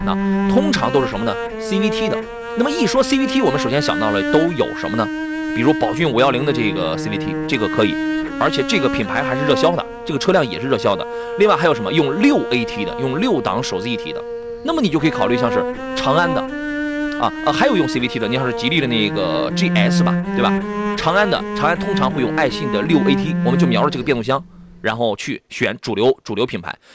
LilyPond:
\new Staff \with { instrumentName = "cello" } { \time 4/4 \tempo 4 = 80 g4 c'8 ais8 a4 ais4 | c'4 d'4 dis'2 | dis2 dis'4 cis'4 | c'4 ais2.~ |
ais1 | b4 c'4 d'4 dis'4 | ais4 dis4 f4 g8 gis8 | ais8 gis8 g8 dis8 gis8 g8 f4 | }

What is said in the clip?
那通常都是什么呢？CVT 的。那么一说 CVT，我们首先想到了都有什么呢？比如宝骏五幺零的这个 CVT，这个可以，而且这个品牌还是热销的，这个车辆也是热销的。另外还有什么？用六 AT 的，用六档手自一体的，那么你就可以考虑像是长安的。啊呃，还有用 CVT 的，你要是吉利的那个 GS 吧，对吧？长安的长安通常会用爱信的六 AT，我们就瞄着这个变速箱，然后去选主流主流品牌。